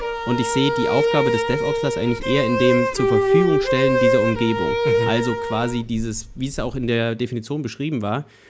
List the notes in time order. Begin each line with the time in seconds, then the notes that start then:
0.00 A#4
2.22 C5
2.95 G4
3.64 C5
4.34 A#4